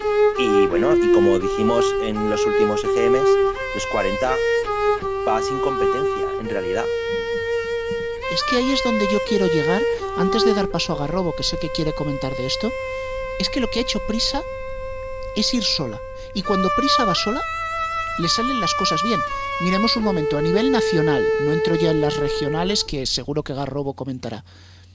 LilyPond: \new Staff \with { instrumentName = "viola" } { \time 4/4 \tempo 4 = 84 gis'8 g'8 f'4 g'4 gis'4 | g'4 c''4 ais'8 gis'8 g'4~ | g'4 ais'2~ ais'8 c''16 d''16 | c''4 ais'4 g'4 c''4~ |
c''1~ | c''2. d''4 | e''4. d''4. cis''4 | a'1 | }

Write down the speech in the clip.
Y bueno, y como dijimos en los últimos EGMs, los 40 va sin competencia, en realidad. Es que ahí es donde yo quiero llegar, antes de dar paso a Garrobo, que sé que quiere comentar de esto, es que lo que ha hecho Prisa es ir sola. Y cuando Prisa va sola, le salen las cosas bien. Miremos un momento, a nivel nacional, no entro ya en las regionales, que seguro que Garrobo comentará.